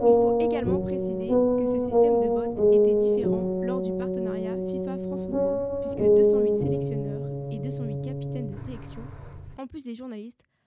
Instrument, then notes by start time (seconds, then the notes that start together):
tuba
0.00 A#3
0.65 F#3
1.29 B3
1.91 A#3
2.57 G#3
3.23 F#3
5.32 C#4
5.99 G#3
6.60 C#3